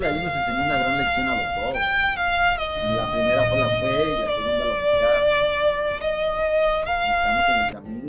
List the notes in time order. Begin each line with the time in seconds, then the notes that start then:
0.02 F5
1.73 G5
2.16 F5
2.57 D#5
4.29 D5
6.00 D#5
6.85 F5